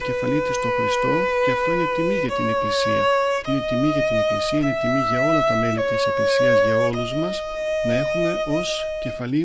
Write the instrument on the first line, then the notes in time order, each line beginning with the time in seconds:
violin
0.00 B4
2.28 C#5
3.44 D#5
4.62 E5
5.77 C#5
6.93 D#5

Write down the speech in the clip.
κεφαλή της το Χριστό και αυτό είναι τιμή για την Εκκλησία. Είναι τιμή για την Εκκλησία είναι τιμή για όλα τα μέλη της Εκκλησίας για όλους μας να έχουμε ως κεφαλή